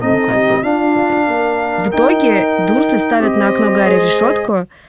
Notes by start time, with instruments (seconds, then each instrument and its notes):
0.00 tuba C4, trombone D#4, horn A4, trumpet D#5
0.32 horn G4
0.62 trombone D4, tuba D4, horn F4, trumpet F5
1.27 tuba A#3, horn A#4
1.91 trombone D#4, tuba D#4, trumpet G5
3.18 tuba C4, trombone G4, horn C5, trumpet D#5
3.84 tuba G#3, trombone G#4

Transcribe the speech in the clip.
ну, как бы, что делать? В итоге Дурсли ставит на окно Гарри решетку,